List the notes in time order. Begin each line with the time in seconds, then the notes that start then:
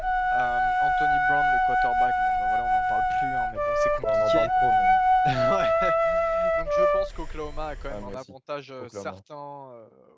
0.00 F#5
3.55 D5
4.03 E5
4.46 F#5
5.33 E5
6.65 D5